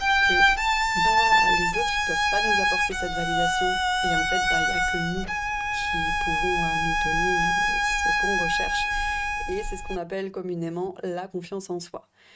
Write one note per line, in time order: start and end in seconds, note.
0.00 0.56 G5
0.56 1.73 A5
1.73 2.90 G#5
2.91 5.26 F#5
5.27 9.97 G#5